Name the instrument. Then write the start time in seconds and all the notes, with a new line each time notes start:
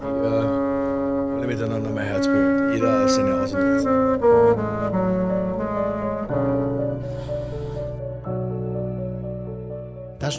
bassoon
0.00 C#3
2.10 C#4
2.78 C4
3.51 C#4
3.83 C4
4.20 A#3
4.55 G#3
4.91 F#3
5.57 G#3
6.29 C#3